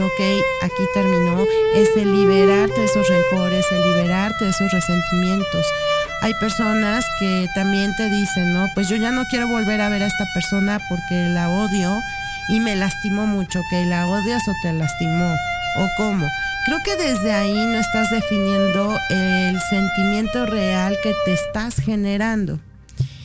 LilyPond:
\new Staff \with { instrumentName = "violin" } { \time 4/4 \tempo 4 = 89 c''4 b'4 a'4 g'4 | c''4 d''4 e''2 | d''4 e''2 g''4~ | g''4 fis''2. |
g''1 | a''2 f''2 | g''4 dis''4 f''4 d''4 | g''4 f''4 dis''4 d''4 | }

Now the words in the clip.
ok, aquí terminó, es el liberarte de esos rencores, el liberarte de esos resentimientos. Hay personas que también te dicen, no, pues yo ya no quiero volver a ver a esta persona porque la odio y me lastimó mucho, que la odias o te lastimó o cómo. Creo que desde ahí no estás definiendo el sentimiento real que te estás generando.